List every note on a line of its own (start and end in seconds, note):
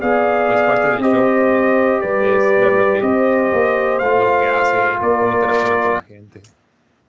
0.00 0.98 B3
0.00 1.01 G#4
0.00 1.00 D5
0.00 1.01 F5
0.98 1.98 C4
0.98 4.01 G4
0.98 2.01 C5
0.98 2.01 D#5
2.01 3.01 G3
2.01 3.01 B4
2.01 3.01 D5
3.01 3.51 C4
3.01 4.99 C5
3.01 3.98 D#5
3.52 4.01 A#3
3.98 5.01 A3
3.98 6.00 F4
3.98 4.98 F5
4.99 6.00 A#3
4.99 5.99 A#4
4.99 6.00 D5